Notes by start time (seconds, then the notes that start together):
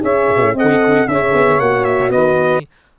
0.00 C#4 G#4 C#5 E5
0.54 C4 A4 D#5 F#5
1.08 C#4 G#4 C#5 E5
1.33 B3
1.58 A#3 F#4 F#5
1.84 E5
2.09 B3 B4 D#5